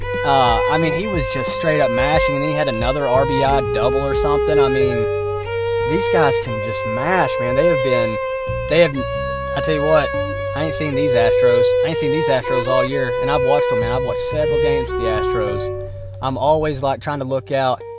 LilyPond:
\new Staff \with { instrumentName = "violin" } { \time 4/4 \tempo 4 = 121 b'2 c''2~ | c''2 ais'4 gis'4~ | gis'2. ais'4~ | ais'4 c''2.~ |
c''2 cis''2~ | cis''2 b'2 | ais'4 b'8 cis''8 b'2~ | b'4 ais'4 fis'2 | }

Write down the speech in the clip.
Uh, I mean, he was just straight up mashing, and then he had another RBI double or something. I mean, these guys can just mash, man. They have been, they have. I tell you what, I ain't seen these Astros. I ain't seen these Astros all year, and I've watched them, man. I've watched several games with the Astros. I'm always like trying to look out